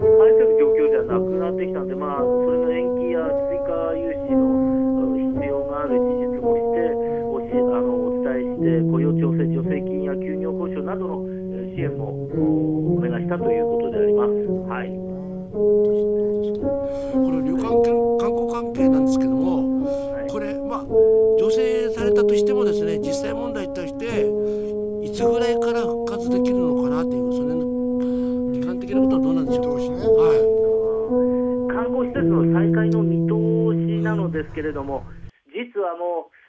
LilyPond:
\new Staff \with { instrumentName = "tuba" } { \time 4/4 \tempo 4 = 56 a4 fis4 b4 cis'4 | c'4 cis'8 b8 ais4 b4 | e4 fis2 cis8 dis8 | f8 ais8 gis8 fis4 gis4 cis'8 |
c'8 ais4 c'4 cis'4 a8~ | a8 gis4 cis'4 gis4 ais8~ | ais8 b2~ b8 c'8 b8 | a4 b4 e2 | }